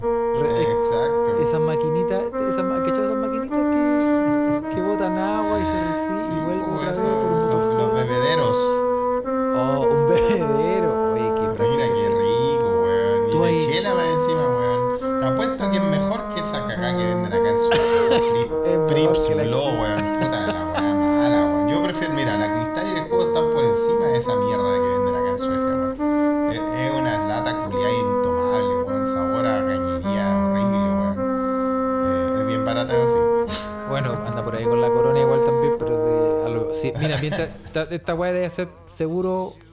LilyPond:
\new Staff \with { instrumentName = "bassoon" } { \time 4/4 \tempo 4 = 52 ais2 c'4 d'4 | dis'2 a4 b4 | c'8 ais8 a4 ais2 | b4 c'8 g8 gis8 f8 ais4 |
dis4 dis'4 d'4 dis'4 | ais4 b4 c'8 d'8 dis'4 | b4 c'4 g4 c'4~ | c'8 ais8 gis4 ais4 dis4 | }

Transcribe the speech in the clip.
Re- Exacto. Esas maquinitas, esas, ¿cachai esas maquinitas que, que botan agua y se recibe Sí, y vuelve otra vez por un los- motorcito? Los, bebederos. Oh, un bebedero. Oye, qué práctico. Mira qué rico, weón. Y de ahí- chela más encima, weón. Te apuesto que es mejor que esa cagá que venden acá en Pri- Es mejor que la- Blow, weón. Puta la weá mala, weón. Yo prefiero, mira, la cristal y el escudo están por encima de esa mierda que venden acá en Suecia, weón. Es, es una lata culiada intomable, weón. Sabor a cañería horrible, weón. Eh, es bien barata, eso sí. Bueno, anda por ahí con la corona igual también, pero sí, a lo- sí, mira, mientras, esta, esta weá debe ser seguro,